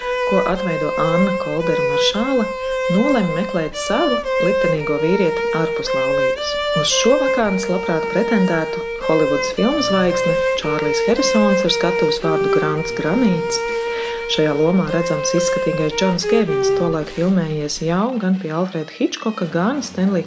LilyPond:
\new Staff \with { instrumentName = "violin" } { \time 4/4 \tempo 4 = 113 b'4 c''2 b'4 | c''2. d''4 | c''4 ais'2 c''4 | d''4 c''4 ais'2~ |
ais'4 c''4 d''4 c''4 | ais'4 c''4 ais'4 g'4 | ais'1 | c''2 ais'8 gis'8 g'4 | }